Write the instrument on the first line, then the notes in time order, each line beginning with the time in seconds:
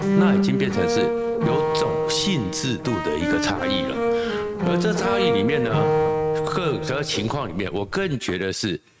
double bass
0.00 G3
0.72 A#3
1.42 D#3
2.85 D#4
3.20 D4
3.57 C4
3.93 A#3
4.28 G#3
4.60 F3
5.00 A#3
5.72 D#3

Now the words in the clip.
那已经变成是有种姓制度的一个差异了。而这差异里面呢，各个情况里面，我更觉得是